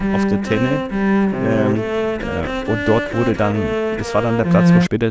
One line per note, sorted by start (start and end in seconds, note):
0.00 0.44 G3
0.45 0.89 C4
0.90 1.32 G3
1.32 1.76 C3
1.76 2.20 A3
2.21 2.43 A#3
2.45 2.65 C4
2.65 3.10 D4
3.12 3.34 C4
3.35 3.54 A#3
3.54 3.99 A3
3.99 4.44 A#3
4.44 4.86 F3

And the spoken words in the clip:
auf der Tenne. Ähm, äh, und dort wurde dann, das war dann der Platz, wo später